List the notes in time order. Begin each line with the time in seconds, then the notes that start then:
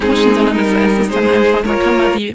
0.00 G#3 C4 D#4 G#4
0.53 G3 D#4 A#4
1.08 G#3 G#4 C5
1.64 A#3 F4 A#4 C#5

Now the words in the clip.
pushen, sondern es, es ist dann einfach, man kann mal die